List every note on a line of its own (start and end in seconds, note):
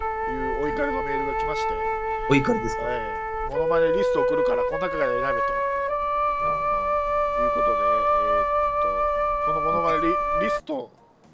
0.00 3.50 A4
3.53 4.71 B4
4.71 5.88 C#5
5.88 10.59 D5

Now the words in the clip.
いうお怒りのメールが来まして、お怒りですか、ええ。モノマネリスト送るからこの中から選べと、あうん。いうことで、えーっとそのモノマネリリスト